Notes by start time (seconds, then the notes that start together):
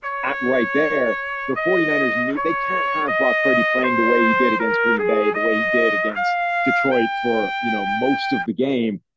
0.02 C#5
1.55 D#5
2.35 C#5
3.07 D#5
3.83 C5
4.59 A#4
4.98 G#4
5.34 D#5
6.15 F5
6.91 G5